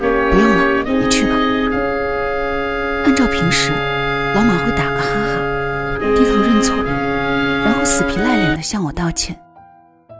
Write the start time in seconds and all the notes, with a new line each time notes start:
0.00 A#3 C#4 G4 C#5
0.84 C4 D#4 G#4 D#5
1.71 C#4 F5
3.41 C#3
6.00 G#3 C4 D#5
6.84 C#3 C#4 F5
7.72 C#4
8.15 D#4 F#5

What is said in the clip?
：“不用了，你去吧。”按照平时，老马会打个哈哈，低头认错，然后死皮赖脸的向我道歉。